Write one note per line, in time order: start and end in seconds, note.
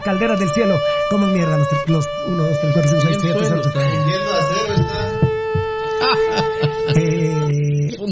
0.00 1.39 D5
1.39 1.86 C#5
1.87 3.74 D5
3.74 4.67 C#5
4.67 7.48 A4